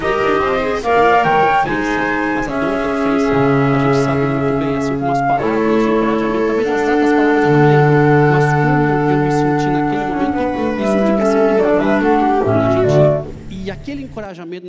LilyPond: <<
  \new Staff \with { instrumentName = "flute" } { \time 4/4 \tempo 4 = 145 dis''2 f''4 g''4 | gis''2 e''2~ | e''1 | f''4 cis''2. |
fis''1~ | fis''1~ | fis''2 e''2 | d''8 e''8 fis''4 e''4 d''4 | }
  \new Staff \with { instrumentName = "viola" } { \time 4/4 ais'4 c''4 d''4 cis''4 | c''2 gis'2~ | gis'1~ | gis'4 a'2.~ |
a'1~ | a'1~ | a'4 b'2 a'4~ | a'8 b'8 a'8 g'4 fis'4. | }
  \new Staff \with { instrumentName = "clarinet" } { \time 4/4 g'4. gis'8 ais'2 | dis'2 cis'2~ | cis'1~ | cis'4 e'2. |
d'1~ | d'1~ | d'2~ d'8 e'8 cis'4 | d'2 cis'4 a4 | }
  \new Staff \with { instrumentName = "double bass" } { \time 4/4 dis'8 d'8 c'4 ais4 dis4 | gis2 cis'2 | cis1~ | cis4 a2. |
d'2 d2~ | d1 | d'8 cis'8 b8 a8 g2 | fis8 g8 a4 a,4 d4 | }
>>